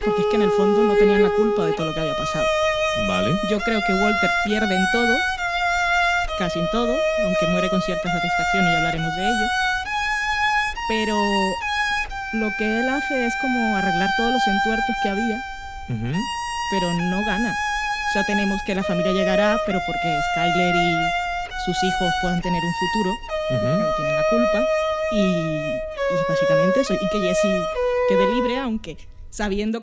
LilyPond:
\new Staff \with { instrumentName = "violin" } { \time 4/4 \tempo 4 = 67 gis'2 dis''2 | f''4 fis''4 f''4 dis''4~ | dis''4 f''4 fis''4 gis''4 | ais''4 gis''8 g''2~ g''8~ |
g''2 ais''4 gis''4~ | gis''4 dis''4 f''2 | fis''4 ais''4 dis''2~ | dis''4 cis''4 dis''4 b'4 | }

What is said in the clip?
porque es que en el fondo no tenían la culpa de todo lo que había pasado. Vale. Yo creo que Walter pierde en todo, casi en todo, aunque muere con cierta satisfacción y ya hablaremos de ello. Pero lo que él hace es como arreglar todos los entuertos que había, pero no gana. O sea, tenemos que la familia llegará, pero porque Skyler y sus hijos puedan tener un futuro, Ujú. que no tienen la culpa. Y, y básicamente eso. Y que Jesse quede libre, aunque sabiendo